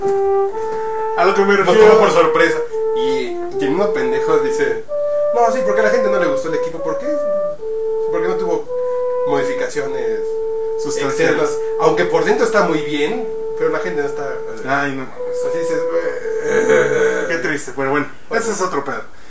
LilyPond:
\new Staff \with { instrumentName = "horn" } { \time 4/4 \tempo 4 = 111 g'4 a'2 ais'4~ | ais'4 a'4 f'8 g'8 a'4~ | a'4 d''4 c''2 | b'8 cis''8 d''4 a'2 |
b'2 a'2~ | a'1~ | a'1 | b'2 a'2 | }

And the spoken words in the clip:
a lo que me Nos refiero. tomó por sorpresa. Y, y en uno pendejo dice, no, sí, porque a la gente no le gustó el equipo. ¿Por qué? Porque no tuvo modificaciones sustanciales. externas. Aunque por dentro está muy bien, pero la gente no está... eh, Ay, no mames. Así dices. Qué triste. Pero bueno, ese es otro pedo.